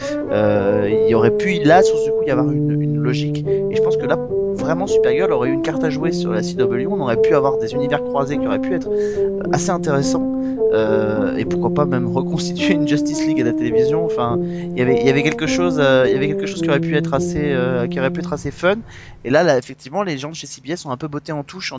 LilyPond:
\new Staff \with { instrumentName = "tuba" } { \time 4/4 \tempo 4 = 105 d'8 cis'8 b8 a8 gis4 a4 | d2 g8 a8 b8 g8 | c'8 a4 e'8 c'8 f4 g8~ | g8 a4 b4 c'4 gis8 |
g8 f4 c'4 a8 g8 c'8 | f2 d'4 dis'4 | a4 f4 ais4 c'4 | g4 e4 f2 | }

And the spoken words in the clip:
Il y aurait pu là sur ce coup y avoir une, une logique, et je pense que là vraiment Supergirl aurait eu une carte à jouer sur la CW. On aurait pu avoir des univers croisés qui auraient pu être assez intéressants. Euh, et pourquoi pas même reconstituer une Justice League à la télévision. Enfin, il y avait, il y avait quelque chose, euh, il y avait quelque chose qui aurait pu être assez, euh, qui aurait pu être assez fun. Et là, effectivement, les gens de chez CBS ont un peu botté en touche en